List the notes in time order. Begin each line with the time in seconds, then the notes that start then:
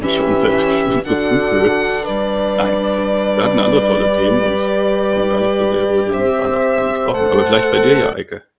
0.00 E3 C#4 G4 E5
1.04 D3 D4 F#4 F#5
2.02 G3 B4 D5
4.07 G4
6.11 C4 C5 E5
7.10 A3 A4 F#5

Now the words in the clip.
nicht unser, unsere Flughöhe. Nein, also, wir hatten andere tolle Themen und haben gar nicht so sehr über den Wahlausgang gesprochen. Aber vielleicht bei dir ja, Eike.